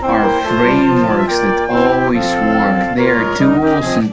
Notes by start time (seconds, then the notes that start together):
0.00 C4 E4 C5 G5
0.20 A#3
0.42 A3 F4 A5
0.63 G3
0.86 F3
1.08 D5
1.17 E5
1.26 A#3 D5 G5
1.68 C4 E4 C5
1.90 G4
2.12 F3 C4 A4 F5
2.96 A#3 F4 A#4 C#5
3.16 G#3
3.37 G3 D#4 D#5
3.58 D#3 C#4 G4
3.80 F3 C4 G#4